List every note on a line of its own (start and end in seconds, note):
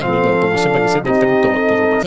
0.00 1.04 F3
0.00 0.51 C4
0.00 1.04 A4
0.00 1.02 F5
0.53 1.04 D4
1.04 2.03 C4
1.04 2.03 D#4
1.04 1.54 G4
1.04 2.03 D#5
1.54 2.03 A4